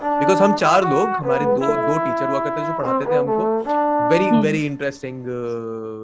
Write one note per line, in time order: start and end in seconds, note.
0.00 0.61 D4
0.62 0.82 E4
0.82 1.22 F#4
1.22 1.60 B3
1.60 2.82 E4
2.84 3.04 C4
3.06 3.25 B3
3.25 3.64 A3
3.64 4.46 D4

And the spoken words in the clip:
बिकॉज़ हम चार लोग हमारे दो दो टीचर हुआ करते जो पढ़ाते थे हमको वेरी वेरी इंटरेस्टिंग